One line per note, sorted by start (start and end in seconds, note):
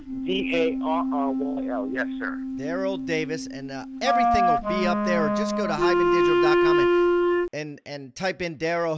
0.00 4.03 C4
4.03 4.60 A#3
4.61 5.76 G#3
5.77 7.48 F4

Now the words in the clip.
D A R R Y L. Yes, sir. Darryl Davis, and uh, everything will be up there. Or just go to hibandigital.com and and and type in Darryl.